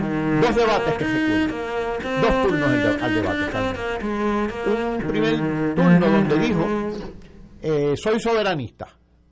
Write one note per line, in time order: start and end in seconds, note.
0.00 0.50 D#3
0.51 1.00 A#3
1.00 1.49 D#4
1.49 1.99 A#3
2.03 2.49 C4
2.49 2.99 D4
2.99 3.24 D#4
3.26 3.51 D4
3.52 3.75 C4
3.75 4.00 A#3
4.01 4.49 G#3
4.49 4.99 A#3
5.02 5.76 D#3
5.76 6.01 F3
6.02 6.25 G3
6.25 6.50 D#3
6.50 7.00 G#3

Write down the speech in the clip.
dos debates que recuerdo, dos turnos al debate realmente. Un primer turno donde dijo eh, soy soberanista